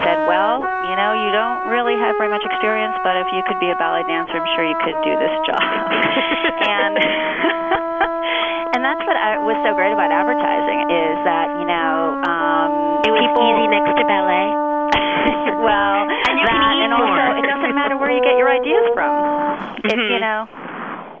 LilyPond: \new Staff \with { instrumentName = "trombone" } { \time 4/4 \tempo 4 = 98 dis'4 fis'2 gis'4 | fis'2. e'4 | dis'4 e'2 dis'4 | e'2.~ e'16 d'8.~ |
d'2.~ d'16 cis'8.~ | cis'16 d'2.~ d'8.~ | d'2~ d'8 e'8 cis'4~ | cis'4. b4 ais8 d'4 | }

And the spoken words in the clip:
said, "Well, you know, you don't really have very much experience, but if you could be a ballet dancer, I'm sure you could do this job." and and that's what I, was so great about advertising is that you know um It was people easy next to ballet. well, And you that, can eat and also more. it doesn't matter where you get your ideas from. If Mhm. you know.